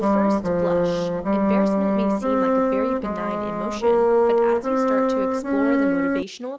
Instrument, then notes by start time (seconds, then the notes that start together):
bassoon
0.00 G3
0.43 F3
1.24 G3
2.20 C4
3.03 G#3
3.80 A#3
4.62 C4
5.42 C#4